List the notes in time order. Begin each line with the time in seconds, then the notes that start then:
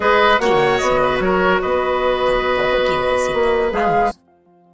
0.00 G#3 G#4 B4 D#5
0.38 A#3 F#4 C#5 F#5
0.77 B3 D#5
1.02 B4
1.20 F#3 A#4 C#5
1.60 B3 B4 D#5
3.33 A#3
3.70 G#3 G#4 F5